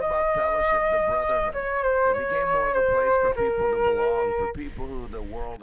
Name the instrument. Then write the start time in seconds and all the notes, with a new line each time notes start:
flute
0.00 D#5
1.53 C#5
1.83 C5
2.13 C#5
2.73 C5
3.35 A#4